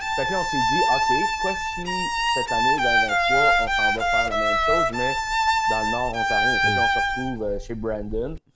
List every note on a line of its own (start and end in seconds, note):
0.00 1.84 A5
1.85 2.47 A#5
2.47 2.78 A5
2.78 3.08 G5
3.08 3.67 F5
3.67 3.97 G5
3.99 4.30 F5
4.31 4.92 E5
4.93 6.13 A5
6.13 7.35 G5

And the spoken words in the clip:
Fait que là, on s'est dit, OK, quoi si cette année 2023, on s'en va faire la même chose, mais dans le nord ontarien. Fait que là, mm. on se retrouve euh, chez Brandon.